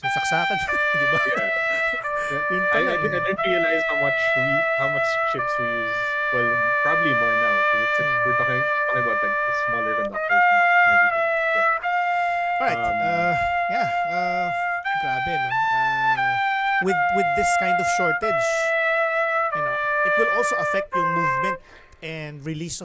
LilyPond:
\new Staff \with { instrumentName = "trumpet" } { \time 4/4 \tempo 4 = 89 g''4 d''4 e''4 d''4~ | d''4 e''2. | d''1~ | d''2. dis''16 f''8.~ |
f''8 e''4 f''2~ f''8~ | f''2 g''4 a''4 | g''4 f''2 e''4~ | e''4 d''2 c''4 | }